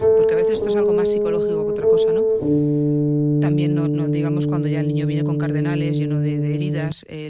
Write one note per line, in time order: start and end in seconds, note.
0.00 0.58 A3
0.59 1.79 G#3
1.80 2.40 A3
2.41 6.91 D3